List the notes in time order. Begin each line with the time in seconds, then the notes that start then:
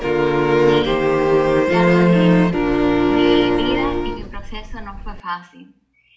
0.00 D3 A#3 F4 A#4
0.84 D#3 G4 C5
1.68 F3 A3 F4
2.13 D#4
2.51 A#2 F3 D4 A#4